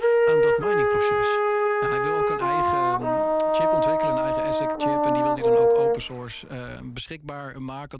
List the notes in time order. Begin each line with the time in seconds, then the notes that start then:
0.00 A#4
0.60 G#4
2.40 F4
3.01 D#4
4.78 D4
5.38 A#3